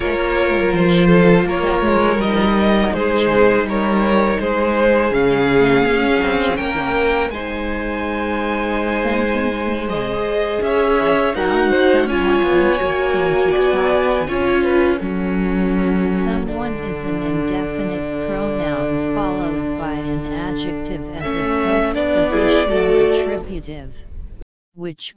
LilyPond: <<
  \new Staff \with { instrumentName = "violin" } { \time 4/4 \tempo 4 = 82 cis''4 c''4 cis''4 dis''4 | c''4 cis''4 c''4 f''4~ | f''4 g''4 gis''2~ | gis''4. dis''4 e''4 fis''8~ |
fis''8 gis''2.~ gis''8~ | gis''8 fis''2.~ fis''8~ | fis''1~ | fis''4 e''4 d''2 | }
  \new Staff \with { instrumentName = "violin" } { \time 4/4 ais'4. a'8 ais'2 | gis'4 ais'4 gis'2~ | gis'4 ais'4 c''2~ | c''2~ c''8 cis''4 ais'8 |
c''8 cis''2 d''4 cis''8 | b'8 a'2.~ a'8~ | a'1~ | a'2~ a'8 gis'8 a'4 | }
  \new Staff \with { instrumentName = "viola" } { \time 4/4 f'2. dis'4~ | dis'2. cis'4~ | cis'2 dis'2~ | dis'4. gis'2 fis'8~ |
fis'8 f'4 fis'2 f'8~ | f'8 cis'2 d'4.~ | d'1~ | d'4 cis'4 d'8 e'8 fis'4 | }
  \new Staff \with { instrumentName = "cello" } { \time 4/4 ais4 f4 ais8 gis8 g4 | gis4 g4 gis4 cis4 | cis'8 c'8 ais4 gis2~ | gis2~ gis8 cis'4 dis'8~ |
dis'8 cis'8 b8 ais4 b4 cis'8~ | cis'8 fis2 d4.~ | d1~ | d4 a4 b4 a4 | }
>>